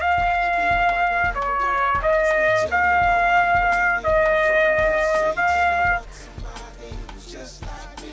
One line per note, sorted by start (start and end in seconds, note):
0.00 1.33 F5
1.34 2.01 C#5
2.02 2.68 D#5
2.71 4.03 F5
4.03 5.36 D#5
5.36 6.02 F5